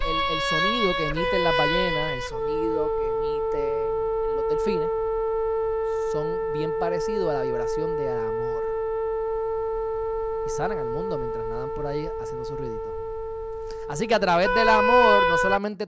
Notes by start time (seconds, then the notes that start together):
0.00 C#5
1.15 B4
2.30 A4
14.43 B4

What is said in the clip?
el sonido que emiten las ballenas, el sonido que emiten los delfines, son bien parecidos a la vibración del amor. Y sanan al mundo mientras nadan por ahí haciendo su ruidito. Así que a través del amor, no solamente